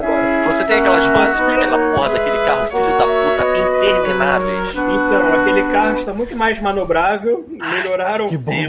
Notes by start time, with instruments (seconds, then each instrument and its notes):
0.00 bassoon C#4, clarinet E4, oboe G#4, flute E5
0.66 bassoon A#3, clarinet C#4, oboe F#4
1.33 bassoon B3, clarinet D#4, flute D#5
1.68 bassoon A#3, flute C#5
2.00 bassoon G#3, clarinet G#4, oboe B4, flute E5
2.69 bassoon A#3, clarinet F#4, oboe C#5, flute F#5
3.06 flute E5
3.36 bassoon B3, flute D#5
3.72 oboe B4
4.03 bassoon F#3, flute C#5
4.39 oboe A#4
4.72 bassoon B3, clarinet D4, oboe F#4, flute B4